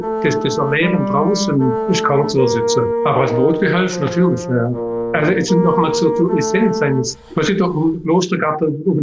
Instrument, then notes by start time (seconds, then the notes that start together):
bassoon
0.00 A3
0.80 G3
1.58 A3
2.35 A#3
3.12 D#3
3.90 F3
4.72 A#2
5.47 A#3
6.27 A3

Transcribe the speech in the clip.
das, das Erleben draußen ist kaum zu ersetzen. Aber als Notbehelf natürlich, ja. Also jetzt nochmal zur, zur Essenz eines, ich weiß nicht, ob ein Klostergarten, ob man